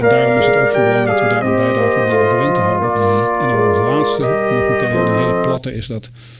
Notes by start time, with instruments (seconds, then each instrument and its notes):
0.00 tuba A#3, trombone A#4, horn D5, trumpet F5
0.37 tuba G#3
0.73 tuba G3, trumpet G5
1.06 trombone G#4, trumpet F5
1.41 tuba C4, trombone G4, horn C5, trumpet D#5
1.77 tuba A#3
2.09 tuba A3, trombone F4
2.46 tuba F3
2.78 tuba A#3, horn A#4, trumpet D5
3.52 tuba G#3
4.20 tuba G3, trombone G4, trumpet D#5
4.90 tuba F3, trombone C4, horn A4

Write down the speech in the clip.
En daarom is het ook van belang dat we daaraan bijdragen om die overeind te houden. Mm -hmm. En als laatste, nog een keer, een hele platte, is dat